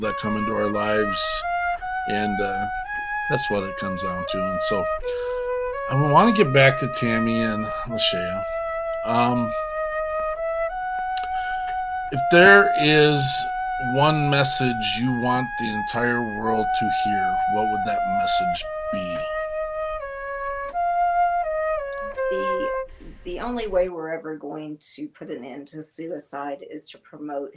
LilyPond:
\new Staff \with { instrumentName = "flute" } { \time 4/4 \tempo 4 = 84 cis''4 dis''4 f''8 fis''4. | gis''4 cis''4 dis''4 b'4 | cis''4 dis''2 e''4~ | e''4 dis''4. e''8 fis''4~ |
fis''4 f''4 fis''2~ | fis''4 gis''2 fis''4~ | fis''4 f''4 dis''2 | cis''4 f''4 dis''8 cis''8 c''4 | }